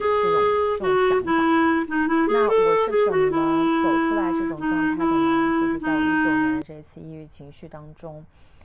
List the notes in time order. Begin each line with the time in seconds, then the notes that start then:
0.00 G#4
0.80 F#4
1.24 E4
1.87 D#4
2.07 E4
2.27 G#4
2.48 A4
2.89 G#4
3.10 F#4
3.30 E4
4.57 D#4
4.96 E4
5.79 D#4